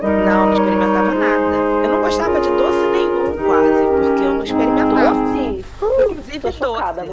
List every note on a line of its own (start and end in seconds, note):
0.00 1.12 G3
0.00 2.22 D#4
0.00 1.12 A#4
0.00 0.56 D#5
0.56 1.11 C#5
1.11 2.24 G#3
1.11 3.36 G#4
1.11 2.22 C5
2.23 3.35 C#3
2.23 3.33 F4
2.23 4.44 A#4
3.33 4.45 D#3
3.33 3.88 D#4
3.33 4.47 G4
3.88 4.44 C#4
4.44 5.56 G#2
4.44 5.56 C4
4.44 5.58 D#4
4.44 5.55 G#4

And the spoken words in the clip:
Não, não experimentava nada. Eu não gostava de doce nenhum, quase, porque eu não experimentava. Doce? Inclusive Tô chocada doce.